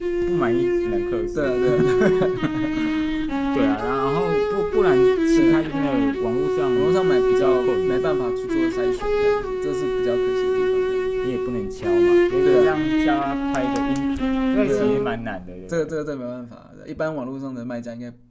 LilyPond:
\new Staff \with { instrumentName = "viola" } { \time 4/4 \tempo 4 = 127 f'2. fis'4~ | fis'4 dis'2 cis'4 | gis'2 fis'4 e'4 | cis'4 fis'2.~ |
fis'2 e'8 fis'8 gis'4 | fis'1~ | fis'4 f'4 fis'4 dis'4 | cis'2 c'4 gis4 | }